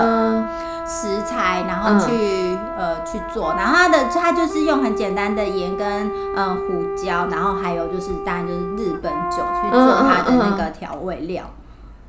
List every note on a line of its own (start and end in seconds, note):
0.00 3.40 E4
3.41 4.49 F4
4.49 9.02 G4
9.02 10.15 F4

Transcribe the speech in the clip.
嗯食材，然后去、嗯、呃去做，然后它的它就是用很简单的盐跟嗯胡椒，然后还有就是当然就是日本酒去做它的那个调味料，嗯嗯嗯、